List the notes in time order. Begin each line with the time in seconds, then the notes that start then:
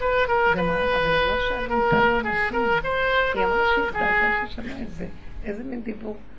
0.00 B4
0.27 A#4
0.57 B4
1.69 A#4
2.24 G#4
2.52 A#4
2.83 C5
3.35 A#4
3.94 G#4